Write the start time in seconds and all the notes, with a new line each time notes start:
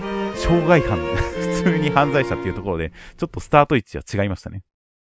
0.00 G3 G4 A#4 D#5
0.32 A3 F4 C5
0.65 A#3 C#5
0.99 A#4
1.30 F3 D#4 A4 C5
1.63 C#4 A#4
1.98 A#2 F4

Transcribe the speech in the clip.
障害犯、 普通に犯罪者っていうところで、ちょっとスタート位置は違いましたね。